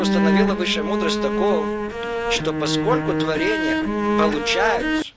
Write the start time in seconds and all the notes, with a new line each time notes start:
0.00 G3
0.49 G#3
1.90 A#3
2.38 D#3
3.38 D#4
3.85 G#3
4.33 A#3
4.80 D#4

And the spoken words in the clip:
установила высшая мудрость, таков, что поскольку творение получает